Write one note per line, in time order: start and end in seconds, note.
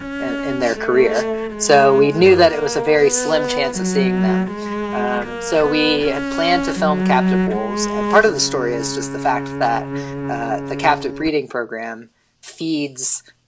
0.00 0.72 C#4
0.75 1.50 A3
1.50 2.25 G#3
2.27 2.99 A#3
2.99 3.74 B3
3.74 4.47 F#3
4.47 5.22 G#3
5.23 5.60 A#3
5.61 5.99 B3
6.04 6.76 C#4
6.76 7.51 F#3
7.52 8.25 G#3
8.25 11.25 C#3